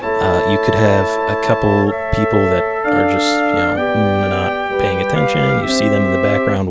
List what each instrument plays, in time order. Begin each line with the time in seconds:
0.00 tuba A3, trombone E4, horn C#5, trumpet A5
1.86 trombone A4, trumpet E5
2.83 tuba D4, horn D5, trumpet F5
3.75 tuba B3, trombone G4, trumpet G5
4.69 tuba G3, horn B4
5.15 trumpet F5
5.62 tuba C4, horn C5, trumpet E5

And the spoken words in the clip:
Uh, you could have a couple people that are just, you know, not paying attention. You see them in the background